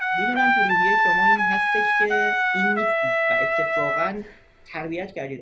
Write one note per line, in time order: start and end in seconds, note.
0.00 0.34 F#5
0.35 0.69 G5
0.69 1.37 A5
1.37 2.06 G#5
2.09 2.76 F#5
2.76 4.14 E5